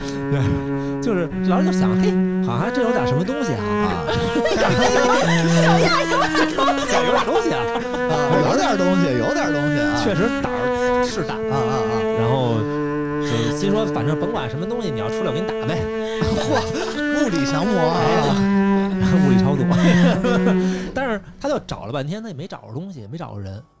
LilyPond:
\new Staff \with { instrumentName = "cello" } { \time 4/4 \tempo 4 = 92 cis2 fis2 | b4 ais8 gis8 ais4 b4 | e4 e'8 dis'8 cis'8 b8 ais4 | b4 cis'4 d'4. cis'8 |
b4 a2 d4~ | d2 a2~ | a2 d'8 cis'8 b8 a8 | g4 fis4 f4 fis4 | }